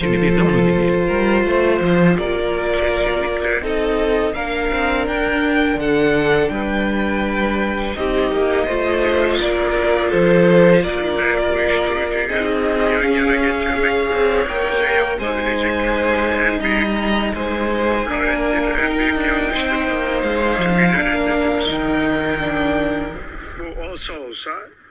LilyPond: <<
  \new Staff \with { instrumentName = "violin" } { \time 4/4 \tempo 4 = 83 c''2. d''4~ | d''4 dis''4 f''4 g''4 | fis''4 g''2 dis''4~ | dis''4 d''4 c''4 d''4~ |
d''4 dis''4 f''2 | g''4 gis''2 ais''4 | gis''2 g''2 | f''2 g''2 | }
  \new Staff \with { instrumentName = "violin" } { \time 4/4 a'4. ais'8 c''4 ais'4~ | ais'4 a'4 ais'2 | a'4 b'2 g'4 | c''4 ais'4 a'4 ais'4~ |
ais'4 gis'2 cis''4~ | cis''4 c''2 dis''4 | c''4 ais'2 c''4~ | c''4 ais'2. | }
  \new Staff \with { instrumentName = "viola" } { \time 4/4 f'1~ | f'4 dis'4 d'2~ | d'2. dis'4 | f'1~ |
f'4 dis'4 cis'4 gis'4 | ais'4 dis'2.~ | dis'4 d'4 dis'2~ | dis'4 d'4 dis'4 d'4 | }
  \new Staff \with { instrumentName = "cello" } { \time 4/4 f4. g8 a8 f8 ais4~ | ais4 c'4 ais8 c'8 d'4 | d4 g2 c'8 ais8 | a4 ais4 f4 ais4~ |
ais4 c'4 cis'4. c'8 | ais4 gis2 g4 | gis4 ais4 dis'8 d'8 c'8 ais8 | gis8 f8 ais4 dis2 | }
>>